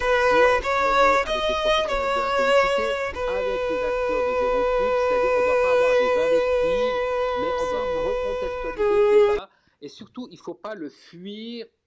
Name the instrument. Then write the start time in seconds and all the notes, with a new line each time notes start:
violin
0.00 B4
0.62 C#5
1.26 D#5
1.88 C#5
3.14 B4
8.76 G#4